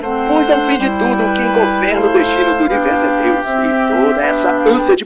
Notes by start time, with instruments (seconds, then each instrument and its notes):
0.00 bassoon A3, clarinet C4, oboe C5, flute F#5
0.41 clarinet D4
0.78 bassoon G3, clarinet E4, flute G5
1.17 oboe B4
1.89 bassoon A3, flute F5
1.95 oboe C5
2.66 bassoon B3, clarinet D4, oboe G4
3.44 bassoon C4, clarinet C4, flute E5
4.19 bassoon B3, clarinet D4
4.58 flute F5
4.77 flute G5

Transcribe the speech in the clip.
Pois ao fim de tudo, quem governa o destino do universo é Deus, e toda essa ânsia de